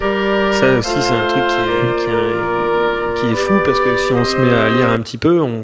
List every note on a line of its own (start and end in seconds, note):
0.00 0.83 G3
0.00 0.82 G4
0.00 0.82 A#4
0.00 0.83 D5
0.83 1.66 A3
0.83 3.34 F4
0.83 2.08 C5
0.83 1.65 F5
1.65 3.31 A#3
1.65 4.14 D5
2.11 3.36 A#4
3.31 4.14 B3
3.31 4.97 G4
3.31 4.15 D5
4.14 4.97 C5
4.14 4.97 D#5
4.21 4.97 C4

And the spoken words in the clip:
Ça aussi c'est un truc qui est qui est, un- qui est fou parce que si on se met à lire un petit peu, on